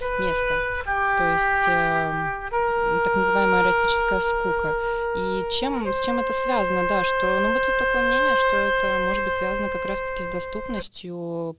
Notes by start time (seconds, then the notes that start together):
0.00 B4
0.85 G4
2.51 A#4
5.84 C5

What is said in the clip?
место. То есть э, так называемая эротическая скука. И чем, с чем это связано? Да, что, ну, бытует такое мнение, что это может быть связано как раз-таки с доступностью